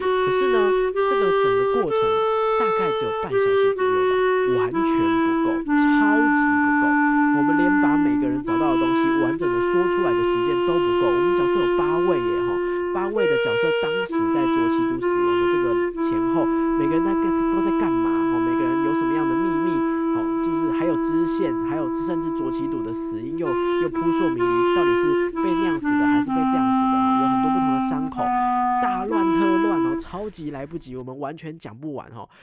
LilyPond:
\new Staff \with { instrumentName = "clarinet" } { \time 4/4 \tempo 4 = 64 fis'4 g'4 a'4. g'8 | fis'4 e'4 d'2~ | d'4 e'4 f'2~ | f'2 ais'4 e'4 |
f'4 e'2.~ | e'1~ | e'4 f'8 e'8 f'4 e'8 d'8 | c'2 b4 e'4 | }